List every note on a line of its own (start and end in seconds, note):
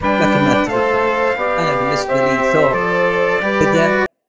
0.01 0.64 G3
0.01 0.67 D4
0.01 0.69 B4
0.01 0.68 G5
0.64 1.33 A3
0.64 1.35 A4
0.64 1.37 C5
0.64 2.04 F5
1.36 2.04 B3
1.36 2.71 G4
1.36 2.05 D5
2.07 2.73 C4
2.07 3.43 C5
2.07 2.74 E5
2.71 3.41 F3
2.71 3.39 A4
2.71 4.06 D5
3.41 4.06 G3
3.41 3.75 G4
3.41 4.06 B4
3.75 4.06 F#4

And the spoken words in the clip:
لكن ما أتفق معه. أنا بالنسبة لي ثور بدأ